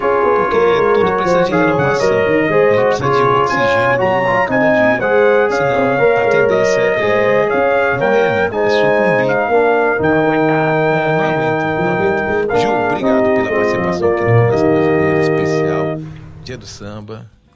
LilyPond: <<
  \new Staff \with { instrumentName = "trumpet" } { \time 4/4 \tempo 4 = 120 cis''2. f''8 fis''8 | dis''2 cis''4 gis''4 | ais''4 gis''4 fis''4 f''4~ | f''4 dis''2 f''4 |
g''4 gis''4. f''4. | g''1~ | g''4 f''4 dis''2 | d''4 dis''2. | }
  \new Staff \with { instrumentName = "horn" } { \time 4/4 gis'4 ais'4. c''8 cis''4~ | cis''4 c''4 gis'4 cis''4~ | cis''4 dis''4 c''4 cis''4~ | cis''2 c''4 cis''4~ |
cis''4 c''2 ais'4~ | ais'1~ | ais'4. gis'8 g'4 f'4~ | f'4 g'2. | }
  \new Staff \with { instrumentName = "trombone" } { \time 4/4 f'2 fis'4 gis'4 | ais'4 gis'8 fis'8 f'2 | fis'8 f'8 dis'4 gis'2 | ais'2 gis'2 |
ais'4 dis'2 d'4 | dis'1~ | dis'4 d'4 dis'4 c'4 | ais1 | }
  \new Staff \with { instrumentName = "tuba" } { \time 4/4 cis'8 b8 ais8 gis8 fis8 f8 dis8 cis8 | fis8 dis8 gis4 cis4 cis'4 | fis4 c'4 gis4 cis'8 c'8 | ais8 gis8 fis4 gis4 cis'4 |
ais4 gis2 ais4 | dis2.~ dis8 f8 | g8 gis8 ais4 c'4 gis8 f8 | ais8 ais,8 dis2. | }
>>